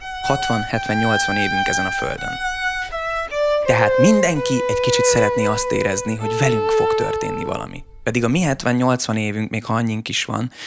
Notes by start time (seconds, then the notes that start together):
0.00 F#5
0.73 G5
2.17 F#5
2.91 E5
3.30 D5
3.65 C5
4.35 B4
6.18 A4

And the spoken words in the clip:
60-70-80 évünk ezen a földön. Tehát mindenki egy kicsit szeretné azt érezni, hogy velünk fog történni valami. Pedig a mi 70-80 évünk, még ha annyink is van,